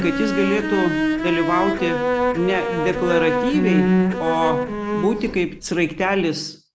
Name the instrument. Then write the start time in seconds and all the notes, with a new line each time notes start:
cello
0.00 C#4
0.60 D#4
1.19 E4
1.77 B3
2.35 A#3
2.93 B3
3.53 F#3
4.12 B3
4.67 G#3